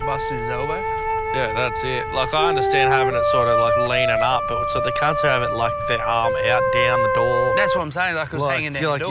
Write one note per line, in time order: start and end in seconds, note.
0.00 2.34 A4
2.37 3.10 G4
3.10 3.88 D5
3.90 4.29 E5
4.29 6.23 D5
6.23 7.79 C5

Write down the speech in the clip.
busted his elbow. Yeah, that's it. Like I understand having it sort of like leaning up, but so the cunts who have it like their arm out down the door. That's what I'm saying, like it was like, hanging down you're the like, door.